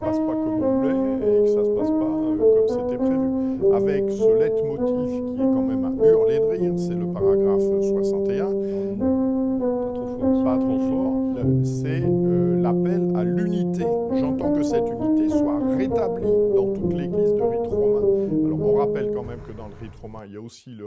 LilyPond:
\new Staff \with { instrumentName = "tuba" } { \time 4/4 \tempo 4 = 100 dis'4 c'4 gis4 dis'4 | a8 b8 c'4 g4 a4 | b4 c'4 a4 f4 | g2. c'4 |
b4 c'2 c4 | f2. ais8 c'8 | d'8 ais8 dis'8 d'8 c'8 ais8 gis8 g8 | f8 gis8 ais8 gis8 g8 dis8 gis4 | }